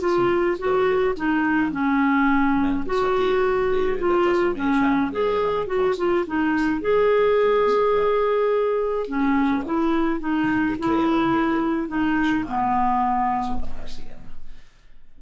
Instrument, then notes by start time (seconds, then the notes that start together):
clarinet
0.00 F4
0.58 F#4
1.16 D#4
1.71 C#4
2.85 F#4
3.98 F4
4.55 C#4
5.12 G#4
5.66 F#4
5.97 F4
6.27 D#4
6.81 G#4
9.07 C#4
9.65 E4
10.19 D#4
10.78 E4
11.87 D#4
12.47 B3